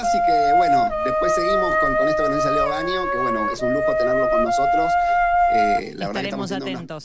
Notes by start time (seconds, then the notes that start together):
0.00 F5
0.89 D#5
2.65 C#5
3.59 D#5
4.45 F5